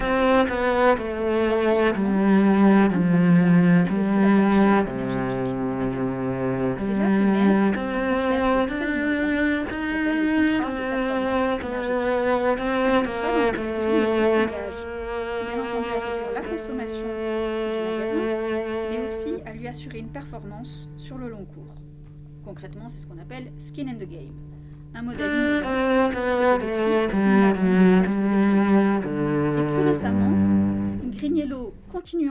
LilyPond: \new Staff \with { instrumentName = "cello" } { \time 4/4 \tempo 4 = 62 c'8 b8 a4 g4 f4 | g4 c2 g4 | c'4 d'4 dis'4 c'4 | b4 c'8 ais8 a4 ais4~ |
ais4 a2. | d1~ | d2 d'8 c'8 b8 a8 | g8 fis8 g4 d4 g,4 | }